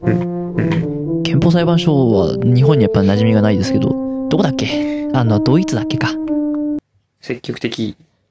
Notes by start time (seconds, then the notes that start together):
0.02 F3
0.54 E3
0.81 D3
1.05 E3
1.60 F3
2.08 G3
2.60 A3
3.13 B3
3.63 C4
4.69 D4
5.26 D#4
6.26 D4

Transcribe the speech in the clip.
ったね。うん。うんうん。憲法裁判所は日本にやっぱ馴染みがないですけど、どこだっけ？あの、ドイツだっけか。積極的。